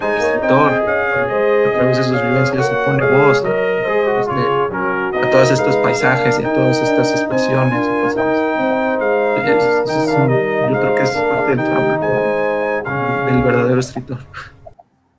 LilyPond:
<<
  \new Staff \with { instrumentName = "trumpet" } { \time 4/4 \tempo 4 = 140 gis''4 g''4 f''4 dis''4~ | dis''4 f''4 fis''4 f''4 | dis''2 cis''4 ais'4 | dis''4 f''2 g''4~ |
g''4 gis''2 g''4~ | g''4 f''2 g''8 f''8 | dis''4 f''2 g''4 | gis''2 f''2 | }
  \new Staff \with { instrumentName = "horn" } { \time 4/4 c''8 cis''8 dis''4. cis''8 c''4 | dis''4 cis''2.~ | cis''4 c''4 gis'4 fis'4~ | fis'4 b'4 ais'2~ |
ais'4 c''4 ais'2 | c''2 ais'2~ | ais'4 c''4 ais'8 gis'8 g'4 | c''2 gis'2 | }
  \new Staff \with { instrumentName = "trombone" } { \time 4/4 dis'4. gis'2~ gis'8~ | gis'2 fis'4 gis'4 | ais'4 gis'8 fis'8 f'4 cis'4 | dis'2 d'4 dis'4~ |
dis'2 f'4 dis'4~ | dis'2 d'4 dis'8 d'8 | dis'2 d'4 dis'4~ | dis'2 cis'2 | }
  \new Staff \with { instrumentName = "tuba" } { \time 4/4 gis8 ais8 c'4 cis'4 gis4 | c'4 cis'8 c'8 ais4 gis4 | fis4 gis4 cis4 fis4 | b8 ais8 gis4 ais4 dis'4 |
d'4 c'4 d'4 dis'4 | c'4 gis4 ais4 dis4 | g4 gis4 ais4 dis4 | gis2 cis2 | }
>>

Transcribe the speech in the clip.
escritor, eh, a través de sus vivencias, le pone voz a, este, a todos estos paisajes y a todas estas expresiones y cosas así. es un, yo creo que es parte del trabajo del verdadero escritor.